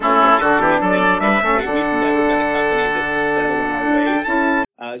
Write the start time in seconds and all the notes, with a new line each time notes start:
0.00 A3 C#4 E4 A4
0.39 D3 D4 F#4
0.59 E3 G4
0.80 F#3 A4 D5
1.20 G3 B4 E5
1.41 A3 C#4 A4
1.59 D4 F#5
1.66 D3
3.82 D4
4.05 G5
4.24 C#4 E4 A5